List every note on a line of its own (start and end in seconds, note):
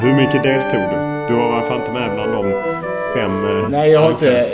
0.00 0.44 D3
0.00 0.46 F#4
0.00 1.11 D5
0.00 0.43 A5
0.44 0.88 G3
0.44 2.20 D4
0.44 0.87 G5
0.87 1.32 D3
0.87 2.40 F#5
1.11 1.95 A4
1.33 1.73 D4
1.73 1.95 C#4
1.95 2.19 B3
1.95 3.25 B4
2.20 2.41 A3
2.20 2.41 C#4
2.40 2.61 G3
2.40 2.84 B3
2.40 2.81 E5
2.61 2.82 E3
2.81 3.04 F#3
2.81 3.70 E4
2.81 3.25 D5
3.08 3.27 G#3
3.25 3.70 A3
3.25 3.69 A4
3.25 3.70 C#5